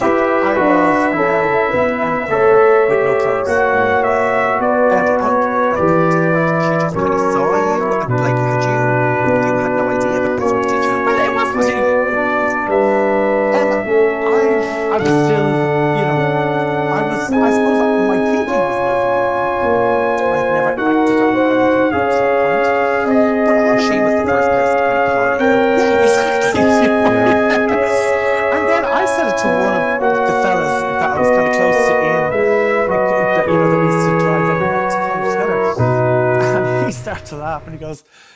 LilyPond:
<<
  \new Staff \with { instrumentName = "trumpet" } { \time 4/4 \tempo 4 = 52 e''2. fis''8 e''8 | d''8 cis''8 d''4 cis''4 b'4~ | b'4 cis''4 d''4 e''4~ | e''4 fis''2 gis''4~ |
gis''2 fis''4 f''4 | dis''4 f''4 g''4 gis''4 | e''4 gis''4 fis''4 dis''4 | e''8 dis''8 cis''2 b'4 | }
  \new Staff \with { instrumentName = "horn" } { \time 4/4 b'4 a'8 b'8 cis''2 | b'2 ais'4 fis'4~ | fis'2. b'4 | a'2. gis'4 |
cis''4. c''8 ais'8 c''8 cis''4 | dis''4 cis''2 dis''4 | cis''2. b'4~ | b'2~ b'8 ais'8 fis'4 | }
  \new Staff \with { instrumentName = "trombone" } { \time 4/4 g'8 fis'8 e'4 a'8 g'8 fis'4~ | fis'4 g'8 e'8 cis'8 d'16 e'16 d'4~ | d'4 cis'4 b8 d'4. | cis'4 d'2 dis'4 |
f'2 fis'4 gis'4~ | gis'2 ais'4 gis'4~ | gis'4 e'4 fis'2 | e'8 fis'8 gis'4 fis'8. e'16 dis'4 | }
  \new Staff \with { instrumentName = "tuba" } { \time 4/4 e'8 d'8 cis'8 b8 a4 ais4 | b4 e4 fis4 b,4 | b4 ais4 b4 g4 | a4 d4 cis'4 c'4 |
cis'4 ais4 dis'4 cis'4 | c'4 cis'4 c'8 ais8 c'4 | cis'4. b8 ais4 b8 ais8 | gis8 fis8 e4 fis4 b,4 | }
>>